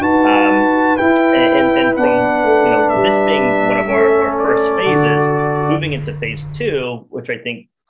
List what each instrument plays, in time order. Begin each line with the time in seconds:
0.00 tuba D#4, trombone F#4, horn B4, trumpet A5
0.97 trombone E4, tuba E4, trumpet G5
1.96 tuba B3, trombone D4, trumpet F#5
2.43 tuba A3
2.89 tuba G3, trumpet E5
3.85 tuba A3, trombone C#4, horn A4
4.38 trumpet D5
4.84 tuba D3, trombone F#4